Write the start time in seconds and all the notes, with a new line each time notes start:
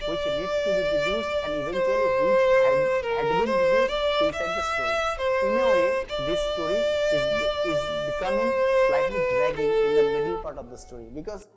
0.00 D5
1.72 C5
3.02 A#4
3.46 C5
3.88 D5
4.32 E5
5.17 C5
6.08 D5
8.24 C5
9.10 B4
9.56 A4